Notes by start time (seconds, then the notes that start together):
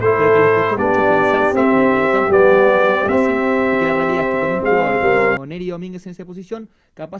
0.00 A3 E4 A4 C5
0.74 B3 D4 G4 D5
1.52 C4 E5
2.29 G3 B3 D5
3.06 C4 E5
4.62 G#3 G#4 F5
5.00 G3 A#4